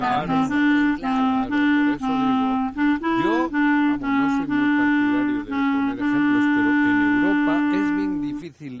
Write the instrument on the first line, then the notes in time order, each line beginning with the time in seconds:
clarinet
0.00 B3
0.26 C4
0.48 D4
1.00 C4
1.48 D4
1.99 C4
2.74 D4
3.00 E4
3.49 D4
3.98 C#4
4.46 D4
5.47 C#4
5.97 D4